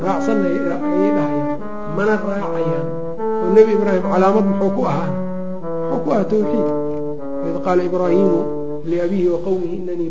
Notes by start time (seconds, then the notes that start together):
0.00 C#4
0.79 D4
1.58 G#3
2.38 E3
3.16 A3
4.00 G3
4.79 F#3
5.59 E3
6.39 D3
7.16 C#3
8.01 D3